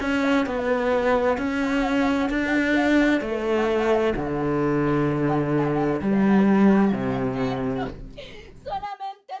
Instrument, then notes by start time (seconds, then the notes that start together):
cello
0.00 C#4
0.46 B3
1.37 C#4
2.29 D4
3.21 A3
4.15 D3
6.01 G3
6.92 C3